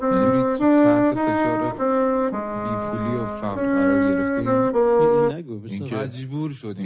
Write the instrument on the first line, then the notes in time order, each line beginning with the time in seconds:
bassoon
0.00 C4
0.58 D4
1.14 D#4
1.78 C4
2.31 G#3
3.54 C#4
4.44 C4
4.72 A#3